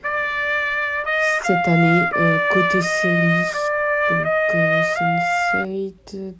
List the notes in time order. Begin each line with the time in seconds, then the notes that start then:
0.03 D5
1.05 D#5
1.43 F5
2.11 D5
2.81 D#5
3.53 D5
4.24 D#5
4.95 F5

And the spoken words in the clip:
cette année côté série? Donc, euh, Sense8